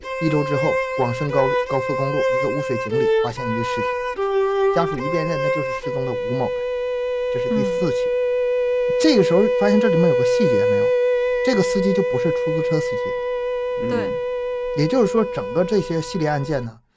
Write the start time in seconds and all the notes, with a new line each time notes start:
0.03 C5
1.29 B4
1.66 C5
2.89 A4
3.36 B4
4.16 G4
4.98 C5
5.82 B4